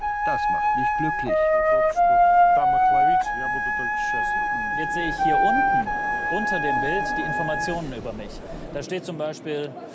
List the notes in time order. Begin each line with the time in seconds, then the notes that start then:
0.00 G#5
1.27 D#5
1.94 F5
2.58 F#5
3.23 G#5
5.18 G5
5.85 G#5